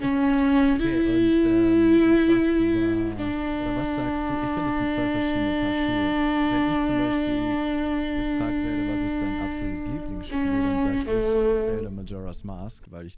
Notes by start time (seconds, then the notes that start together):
0.00 C#4
0.79 E4
3.17 D4
10.31 C#4
11.06 A3